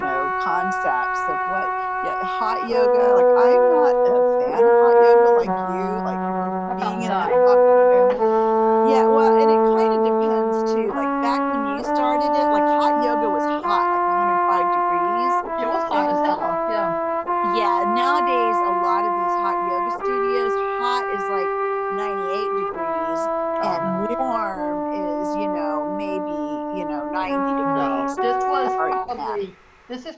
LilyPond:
\new Staff \with { instrumentName = "trombone" } { \time 4/4 \tempo 4 = 66 fis'2. b4~ | b4 ais4 fis2 | b4 a2. | cis'4 d'2 f'4~ |
f'4 e'8 d'8 e'4 f'4~ | f'2 g'2~ | g'4 e'2 d'4~ | d'2 cis'4 fis'4 | }